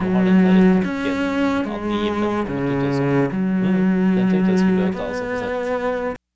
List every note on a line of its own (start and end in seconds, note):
0.00 0.81 F#3
0.84 1.64 C#4
1.64 2.47 G#3
2.47 3.30 C#3
3.31 4.92 F#3
4.92 6.16 B3